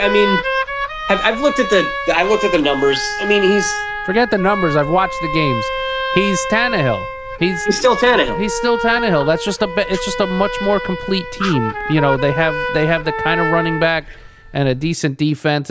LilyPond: \new Staff \with { instrumentName = "oboe" } { \time 4/4 \tempo 4 = 138 b'4 c''8 cis''8 dis''4 cis''4~ | cis''4 c''4 gis'2~ | gis'2 cis''4 c''4~ | c''1~ |
c''4 gis'4 cis''8 b'8 ais'4~ | ais'2 b'2~ | b'2~ b'8 a'8 gis'8 ais'8 | b'2 a'2 | }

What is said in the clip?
I mean, have, I've looked at the. I looked at the numbers. I mean, he's Forget the numbers. I've watched the games. He's Tannehill. He's he's still Tannehill. he's still Tannehill. That's just a it's just a much more complete team. You know, they have they have the kind of running back and a decent defense.